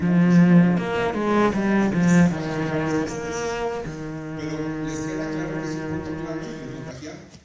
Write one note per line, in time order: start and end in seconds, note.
0.00 0.77 F3
0.77 1.14 A#3
1.14 1.52 G#3
1.53 1.92 G3
1.94 2.30 F3
2.30 3.07 D#3
3.07 3.84 A#3
3.85 6.91 D#3